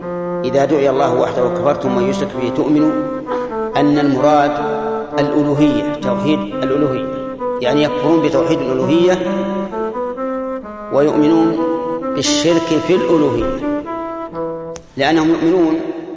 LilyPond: \new Staff \with { instrumentName = "bassoon" } { \time 4/4 \tempo 4 = 130 f2 e4 f4 | g4 c4 c'4 b8 a8 | b8 cis'8 d'4 a4 d4 | d'4 g4 c'2 |
b8 a8 b4 e4 fis4 | g4 a8 b8 c'4 gis4 | a4 b4 c'8 d'8 e'4 | b4 c'8 d'8 e'4 e4 | }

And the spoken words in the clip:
إذا دعي الله وحده وكفرتم ويشرك به تؤمنوا أن المراد الألوهية توحيد الألوهية. يعني يكفرون بتوحيد الألوهية ويؤمنون بالشرك في الألوهية لأنهم يؤمنون